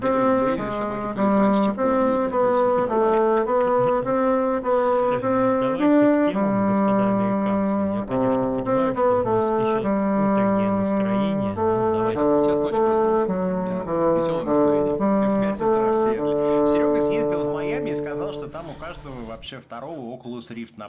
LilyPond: \new Staff \with { instrumentName = "bassoon" } { \time 4/4 \tempo 4 = 104 c'4 gis4 g4 c'4 | b4 a4 b4 c'4 | b4 c'4 d'4 g4~ | g2 c4 c'8 b8 |
a4 g2. | a4 d4 a4 fis4 | e4 d4 g4 a4 | d1 | }